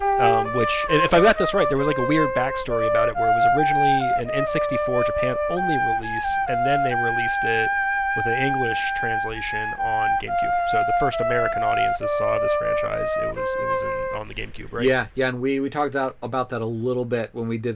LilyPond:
\new Staff \with { instrumentName = "flute" } { \time 4/4 \tempo 4 = 135 g'4 d''4 c''8 d''8 dis''8 d''8 | c''2 d''4 f''4 | g''4 f''8 dis''8 d''2~ | d''8 g''4 gis''8 g''8 f''4 g''8~ |
g''1~ | g''4 gis''4 g''4 f''4~ | f''4 e''4 f''4 d''4~ | d''4 dis''4 c''2 | }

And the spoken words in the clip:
Um, which, if I got this right, there was like a weird backstory about it, where it was originally an N64 Japan only release, and then they released it with an English translation on GameCube. So the first American audiences saw this franchise. It was it was in on the GameCube, right? Yeah, yeah, and we we talked about about that a little bit when we did